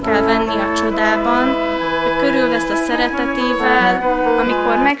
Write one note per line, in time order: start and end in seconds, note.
0.00 0.45 A2
0.00 0.44 C#4
0.00 0.45 E4
0.00 0.46 A4
0.45 0.89 A3
0.45 4.01 E4
0.45 0.89 A4
0.45 0.90 C#5
0.89 1.78 G#3
0.89 3.12 B4
0.89 1.78 E5
1.78 2.68 E3
1.78 3.56 G#5
2.68 2.89 E4
2.89 3.11 D#4
3.12 3.34 C#4
3.12 4.01 C#5
3.38 3.58 B3
3.56 3.79 A3
3.56 4.45 F#5
3.79 4.00 F#3
4.00 4.22 B3
4.00 4.46 D#4
4.00 4.90 B4
4.24 4.45 A#3
4.45 4.89 G#3
4.45 4.90 F4
4.45 4.90 G#5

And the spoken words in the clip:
kell venni a csodában, hogy körülvesz a szeretetével, amikor meg